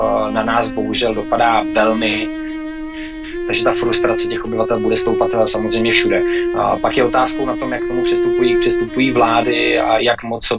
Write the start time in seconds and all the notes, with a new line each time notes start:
0.00 C4
1.11 D#4
3.32 F4
4.45 F#4
5.53 F4
6.69 D#4
7.77 F4
8.88 D#4